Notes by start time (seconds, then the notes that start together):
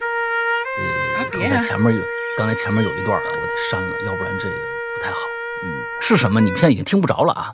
0.00 A#4
0.64 C5
1.30 A#4
6.37 B4